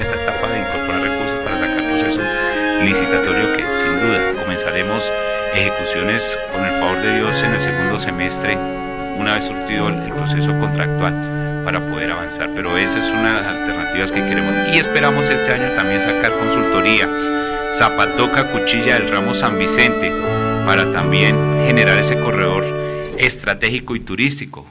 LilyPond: <<
  \new Staff \with { instrumentName = "violin" } { \time 4/4 \tempo 4 = 83 f''2 g''4 gis''4 | fis''4 f''4 dis''2~ | dis''4 f''8 fis''8 gis''8 fis''4.~ | fis''1~ |
fis''4. g''4 fis''4 g''8~ | g''8 fis''4 g''4 e''4 fis''8~ | fis''2~ fis''8 e''4.~ | e''4 d''2. | }
  \new Staff \with { instrumentName = "clarinet" } { \time 4/4 cis''2. c''4 | ais'4 gis'8 ais'8 c''2~ | c''4 cis''4 b'4 a'4~ | a'1~ |
a'2.~ a'8 b'8~ | b'8 c''4 b'4 a'4.~ | a'4. b'4. a'4~ | a'8 g'8 fis'2. | }
  \new Staff \with { instrumentName = "cello" } { \time 4/4 ais'4 gis'4 dis'4 f'8 dis'8 | cis'8 dis'8 f'8 fis'8 gis'2~ | gis'4. fis'8 f'4 cis'4~ | cis'2 d'2~ |
d'4. e'4 d'4.~ | d'8 a'4 d'4 e'4 d'8~ | d'1 | cis'4 a2. | }
  \new Staff \with { instrumentName = "double bass" } { \time 4/4 ais8 c'8 cis'4 c'8 ais8 gis4 | ais8 c'8 cis'4 gis2~ | gis4 cis'4 cis4 fis4~ | fis4. e8 d2~ |
d8 d'4 cis'4 d'4 g8~ | g8 a4 b4 cis'4 d'8~ | d'4 cis'8 b8 a8 g8 a4 | a,4 d2. | }
>>